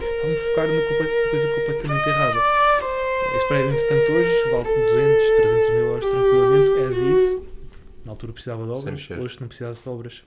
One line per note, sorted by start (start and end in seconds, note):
0.00 1.85 A#4
1.88 2.33 D#5
2.33 2.79 D5
2.81 3.70 C5
3.70 4.63 A#4
4.64 6.01 A4
6.01 6.91 G4
6.91 7.37 F#4